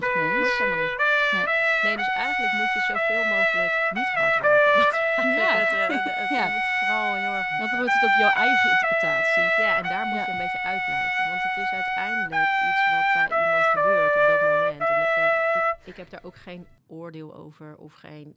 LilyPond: \new Staff \with { instrumentName = "trumpet" } { \time 4/4 \tempo 4 = 122 b'2 d''4 e''4 | fis''2 e''2 | fis''8 e''8 d''4 e''2 | fis''1 |
g''4 fis''4 e''2 | fis''1~ | fis''4 g''2 e''4 | d''2 e''2 | }